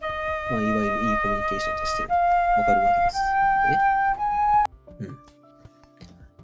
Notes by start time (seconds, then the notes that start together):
0.00 D#5
2.08 F5
3.12 G5
4.17 G#5